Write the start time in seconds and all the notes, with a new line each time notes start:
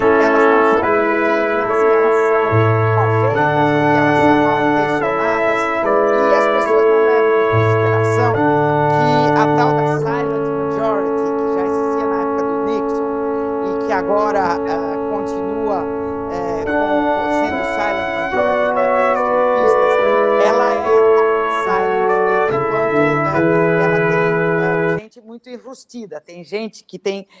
0.00 A3 C#4 E4 A4
0.82 G#3 E4 B4
1.66 A3 A4 C#5
2.50 A2
3.31 D3 D4 F#5
4.19 D4
4.98 C#4 E4 E5
5.82 G#3 B4 D5
6.66 A3 A4 C#5
7.51 A2
8.34 D3 D4 F#5
10.00 A3 C#4 E5
16.65 D4 F#5
17.49 C#4 E4
18.31 B3 F#4 D5
18.74 C#5 E5
19.15 B4 D5
19.61 A3
20.00 G#3 E4
20.83 A3 A4 C#5
21.65 F#3 F#4
22.08 D5
22.49 C#3 E4 E5
22.90 D3
23.32 E3 G#4 B4